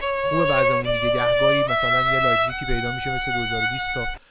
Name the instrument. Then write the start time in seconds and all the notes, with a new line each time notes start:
violin
0.00 C#5
0.84 D5
1.67 E5
2.49 F#5